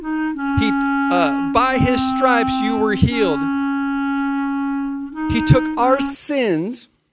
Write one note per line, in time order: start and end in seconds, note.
0.00 0.34 D#4
0.34 1.68 C#4
1.68 3.04 C4
3.08 5.12 C#4
5.12 5.77 D#4
5.77 6.11 C#4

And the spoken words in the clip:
he, uh, by his stripes you were healed. He took our sins